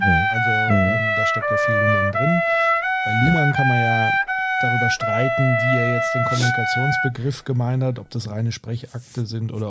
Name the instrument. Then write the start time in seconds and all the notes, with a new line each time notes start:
trumpet
0.00 G5
0.34 F#5
0.69 E5
1.41 D5
2.13 E5
2.82 F#5
3.54 G5
4.27 F#5
5.00 E5
6.41 F#5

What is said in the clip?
Mhm. Also mhm. Ähm, da steckt ja viel Luhmann drin. Bei Luhmann ja. kann man ja darüber streiten, wie er jetzt den Kommunikationsbegriff gemeint hat, ob das reine Sprechakte sind oder